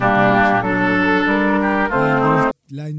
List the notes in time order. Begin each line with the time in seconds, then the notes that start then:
0.00 G3 A#3 D4 G4
0.61 F#3 D4 A4
1.25 G3 A#4
1.61 G4
1.89 A3 C4 F4 C5
2.20 D#4